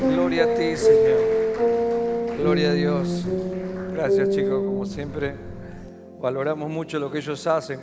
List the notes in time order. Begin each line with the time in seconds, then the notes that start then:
0.00 C4
0.36 A#3
0.80 A3
1.57 A#3
2.42 F3
3.25 F#3
4.04 G3